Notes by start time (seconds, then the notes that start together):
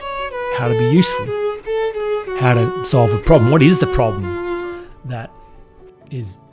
0.00 C#5
0.31 B4
0.64 A4
0.96 B4
1.26 G#4
1.65 A4
1.94 G#4
2.26 F#4
2.90 G#4
3.25 F4
3.57 F#4
4.21 F4